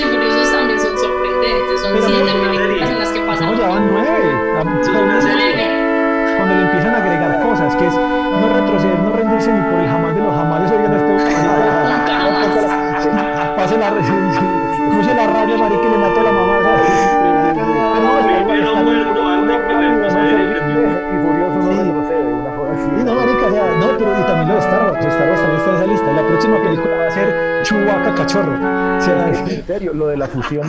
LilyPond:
<<
  \new Staff \with { instrumentName = "flute" } { \time 4/4 \tempo 4 = 65 d''2. e''4 | c''4 b'4 e''4 fis''4~ | fis''4 e''2 fis''4~ | fis''2. a''4~ |
a''2 g''4 a''8 g''8 | fis''1~ | fis''2 e''8 d''8 e''8 d''8 | cis''4 b'4 cis''4 a'4 | }
  \new Staff \with { instrumentName = "oboe" } { \time 4/4 a'4 b'2. | a'4 gis'4 a'2 | b'2 a'2~ | a'1~ |
a'4 d''2 cis''4 | a'1~ | a'4 d''8 cis''8 b'8 a'8 gis'4 | a'4 gis'2 fis'4 | }
  \new Staff \with { instrumentName = "clarinet" } { \time 4/4 fis'2 g'8 fis'8 e'4~ | e'4 d'4 e'4 d'4~ | d'2 cis'4 d'4~ | d'2. e'4 |
d'8 f'4. e'8 d'8 e'4 | d'1~ | d'8 e'8 fis'4 b4 e'4~ | e'2 cis'2 | }
  \new Staff \with { instrumentName = "bassoon" } { \time 4/4 d'4 b4 g4 gis4 | a4 b4 cis'4 d'4 | b4 g4 a4 d4~ | d2 d'4 cis'4 |
d'4 ais2 a4 | d'1~ | d'8 cis'8 b8 a8 gis8 fis8 e4 | a4 e4 f4 fis4 | }
>>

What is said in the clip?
y Furiosos también son sorprendentes, son pero siete películas en las que pasan. No, ya van nueve. Ah, nueve. Cuando le empiezan a agregar ah, cosas, que es no retroceder, no rendirse ni por el jamás de los jamás, oigan este pase la cruce la raya, marica, y le mató a la mamá. Pero no, estar, estar, muerto antes rápido, no se y furioso no retrocede, una joda así. no, marica, o sea, no, pero y también lo de Star Wars, Star Wars también está en esa lista. La próxima película va a ser Chewbacca Cachorro. O sea, es que, en serio, lo de la fusión